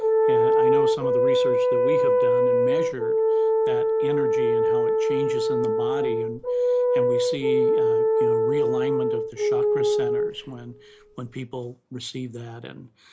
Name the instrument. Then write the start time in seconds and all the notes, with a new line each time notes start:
horn
0.00 A4
1.00 B4
2.97 A4
6.43 B4
7.40 A4
9.35 G#4